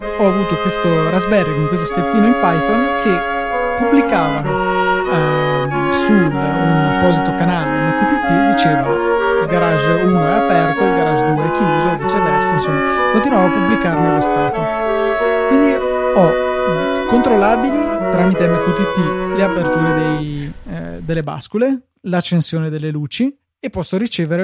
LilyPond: <<
  \new Staff \with { instrumentName = "flute" } { \time 4/4 \tempo 4 = 95 dis''2. f''4~ | f''2. ais''4 | gis''2 fis''2 | gis''4 f''4 cis''4 dis''4 |
f''4 fis''4 gis''4 a''4 | gis''2 fis''4 e''4~ | e''4 dis''4. e''8 fis''4 | e''4 dis''8 cis''4. b'4 | }
  \new Staff \with { instrumentName = "oboe" } { \time 4/4 c''2. cis''4~ | cis''2~ cis''8 b'8 ais'4 | dis''4 cis''8 gis'8 ais'2 | gis'2 ais'4 c''4 |
cis''2 b'4 a'4 | d''4 cis''4 a'8 b'8 cis''4~ | cis''4 b'2.~ | b'8 ais'8 b'4. ais'8 fis'4 | }
  \new Staff \with { instrumentName = "clarinet" } { \time 4/4 gis'1~ | gis'2 cis'4 fis'4~ | fis'4 f'4 cis'2 | dis'4 cis'8 dis'8 f'8 g'8 gis'4~ |
gis'4 cis'8 dis'8 f'4 fis'4~ | fis'4 e'4 fis'8 gis'8 a'8 g'8 | fis'1 | e'8 fis'8 gis'4 fis'8. e'16 dis'4 | }
  \new Staff \with { instrumentName = "bassoon" } { \time 4/4 gis2. cis'4~ | cis'4. b8 ais8 gis8 fis4 | b4 cis'4 fis2 | c'4 cis'4 ais4 gis4 |
cis'4 ais4 gis4 fis4 | cis'8 b8 cis'4 d'4 a4 | ais4 b4. cis'8 dis'4 | gis8 fis8 e4 fis4 b,4 | }
>>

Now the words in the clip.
ho avuto questo Raspberry con questo scriptino in Python che pubblicava eh, su un apposito canale MQTT, diceva il garage 1 è aperto, il garage 2 è chiuso, viceversa, insomma, continuava a pubblicarne lo stato. Quindi ho controllabili tramite MQTT le aperture dei, eh, delle bascule, l'accensione delle luci e posso ricevere